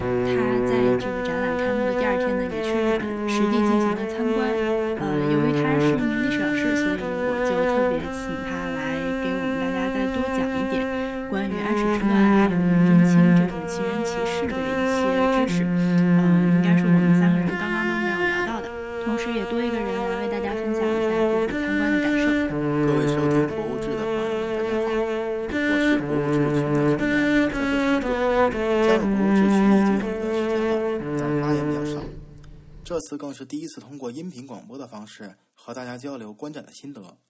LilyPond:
\new Staff \with { instrumentName = "cello" } { \time 4/4 \tempo 4 = 60 b,4 b4. a8 gis4 | a4 d4 d'4 b4 | c'2.~ c'8 gis8 | g8 f4 ais4 c'4 f8~ |
f4. f'4 ais4.~ | ais8 a4 d'4 d4 a8~ | a4. d'8 d4 d'8 cis'8 | b8 a8 g4 a4 d4 | }